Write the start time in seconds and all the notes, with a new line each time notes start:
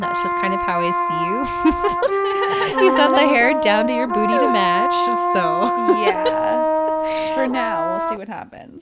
0.01 F4
2.06 G4
2.71 C4
3.41 D#4
4.08 F4
6.13 D#4
7.52 E4